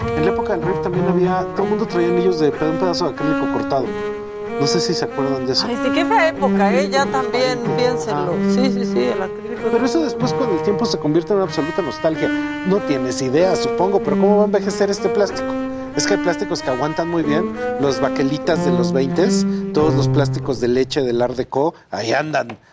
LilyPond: \new Staff \with { instrumentName = "double bass" } { \time 4/4 \tempo 4 = 94 ais4 dis8 f8 fis8 gis8 ais4 | c'4 cis'4 gis4 ais4 | c'4 cis'4 g4 gis4 | dis4 g4 gis4 ais4 |
dis2 dis'4 d'4 | c'4 ais4 g4 gis8 ais8 | c'4 d'4 dis'4 a8 b8 | c'4 f4 g4 c4 | }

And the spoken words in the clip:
En la época del rave también había, todo el mundo traía anillos de un pedazo de acrílico cortado. No sé si se acuerdan de eso. Ay, sí, qué fea época, ¿eh? Acrílico Ya también, piénsenlo. Ajá. Sí, sí, sí, el acrílico. Pero eso después con el tiempo se convierte en una absoluta nostalgia. No tienes idea, supongo, pero ¿cómo va a envejecer este plástico? Es que hay plásticos que aguantan muy bien, los baquelitas de los 20, todos los plásticos de leche del Art Deco, ahí andan,